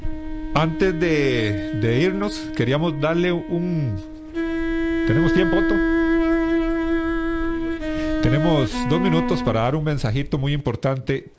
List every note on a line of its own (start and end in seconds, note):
0.00 4.34 D#4
4.34 7.80 E4
7.80 8.67 D#4
8.71 9.58 B3